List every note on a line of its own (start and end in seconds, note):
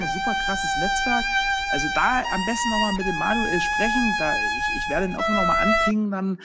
0.00 2.22 G5
2.23 2.97 A#5
2.99 5.18 G#5
5.18 5.91 E5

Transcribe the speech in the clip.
ein super krasses Netzwerk. Also da am besten nochmal mit dem Manuel sprechen. Da ich, ich werde ihn auch nochmal anpingen dann.